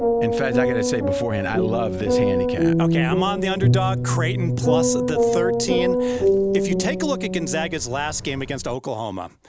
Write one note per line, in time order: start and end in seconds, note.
0.00 0.51 A#3
0.51 1.00 B3
1.00 1.52 C#4
1.54 2.05 F#3
2.06 2.57 B3
2.57 3.08 E3
3.09 3.61 F#3
3.62 4.63 B2
4.63 5.14 B3
5.14 5.66 A#3
5.68 6.19 B3
6.20 6.69 G3
6.69 7.72 F#3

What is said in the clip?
And Fez, I got to say beforehand, I love this handicap. Okay, I'm on the underdog, Creighton plus the 13. If you take a look at Gonzaga's last game against Oklahoma,